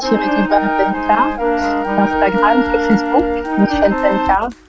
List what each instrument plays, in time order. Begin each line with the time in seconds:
0.00 bassoon C4, clarinet D#4, oboe C5, flute G#5
0.24 bassoon D4
0.48 bassoon D#4, oboe A#4, flute G5
0.93 bassoon G#3, oboe C5, flute G#5
1.37 bassoon A#3, clarinet D4, oboe A#4, flute F5
1.62 bassoon G#3
1.83 bassoon G3, clarinet D#4, flute G5
2.08 bassoon D#3
2.30 bassoon A#3, clarinet D4, flute F5
3.43 bassoon D#4, clarinet D#4, flute G5
3.67 bassoon D4
3.89 bassoon C4, oboe C5, flute A5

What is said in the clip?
du bas Penka. Instagram, sur Facebook, Michel Penka,